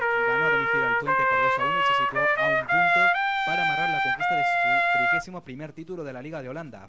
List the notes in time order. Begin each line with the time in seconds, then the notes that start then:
0.00 A#4
1.06 C5
1.58 C#5
2.14 D5
2.36 D#5
2.68 F5
3.14 G5
4.19 F5